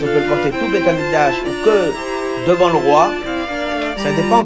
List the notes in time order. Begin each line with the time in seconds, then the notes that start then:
0.00 D4 F4 A4 F5
0.26 B4
0.49 C4 E4 C5 G5
0.97 F4 A5
1.22 E4
1.43 D4 D5 A#5
1.93 E4 G4 C5
2.42 F4
2.51 F4 A5
2.76 E4
2.99 D4 D5
3.24 C4 E4 F5
3.48 A#3 D4
3.72 A3
3.96 G3 G4 A#5
4.19 F4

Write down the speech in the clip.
on peut le porter tout Betamikdash ou que devant le roi? Ça dépend